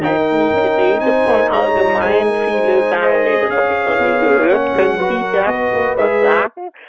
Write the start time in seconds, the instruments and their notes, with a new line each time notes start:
0.00 tuba D#4, trombone D#4, horn A#4, trumpet G5
0.53 tuba C#4
1.00 tuba C4, horn C5, trumpet G#5
1.26 tuba A#3
1.50 tuba G#3, horn C#5, trumpet A#5
1.74 tuba G3
2.00 tuba G#3, horn C5, trumpet G#5
2.27 horn A#4
2.51 horn C5
2.99 trombone G#4, trumpet D#5
3.48 tuba C#4, horn C#5, trumpet F5
3.99 tuba B3
4.48 tuba A#3, trombone C#4, trumpet F#5
4.74 tuba G#3
4.96 tuba F#3, trombone F#4, horn B4
5.20 horn A#4
5.46 tuba B3, horn B4, trumpet D#5
5.73 tuba A#3
5.97 tuba G#3, trombone G#4, trumpet E5